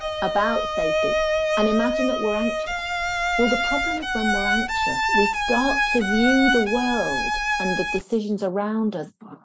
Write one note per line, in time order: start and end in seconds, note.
0.00 2.66 D#5
2.66 3.99 F5
4.02 4.68 F#5
4.68 5.33 A5
5.33 6.00 G#5
6.01 6.65 F#5
6.65 7.99 G#5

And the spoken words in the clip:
about safety. And imagine that we're anxious. Well, the problem is when we're anxious, we start to view the world and the decisions around us